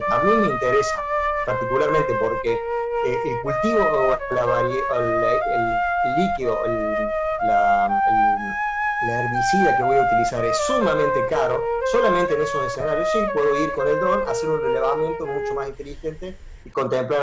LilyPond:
\new Staff \with { instrumentName = "flute" } { \time 4/4 \tempo 4 = 122 d''4 dis''4 d''4 c''4~ | c''4 ais'2 dis''4~ | dis''8 cis''8 c''8 cis''8 dis''4 f''4~ | f''4 dis''2 f''4 |
g''4 gis''2 g''4 | f''4 dis''8 d''8 c''4 ais'4 | c''4 cis''4 dis''4 cis''4 | c''4 ais'2 gis'4 | }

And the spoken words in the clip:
que a mí me interesa particularmente porque eh, el cultivo o la el, el, líquido, la, la herbicida que voy a utilizar es sumamente caro, solamente en esos escenarios sí puedo ir con el dron, hacer un relevamiento mucho más inteligente y contemplar